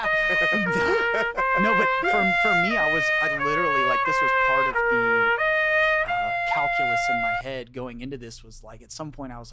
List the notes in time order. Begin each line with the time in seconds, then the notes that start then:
0.03 D#5
0.66 A#4
1.37 C5
2.03 F5
2.70 D#5
3.39 C#5
4.04 C5
4.74 A#4
5.37 D#5
6.07 F5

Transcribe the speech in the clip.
no, no, but for for me, I was I literally like this was part of the uh, calculus in my head going into this was like at some point I was